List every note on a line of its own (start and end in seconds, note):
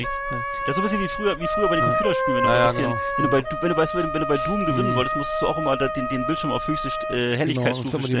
0.02 1.38 C#5
1.39 2.03 D#5
2.03 2.71 C5
2.72 3.41 C#5
3.43 7.18 D#5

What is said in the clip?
nichts. Ja. Das ist so ein bisschen wie früher, wie früher bei den Computerspielen, wenn du Ja, ein ja, bisschen, genau. wenn du bei, Du- wenn du bei, wenn du bei Doom gewinnen wolltest, musstest du auch immer den, den Bildschirm auf höchste St- äh, genau, Helligkeitsstufe sonst haben wir die.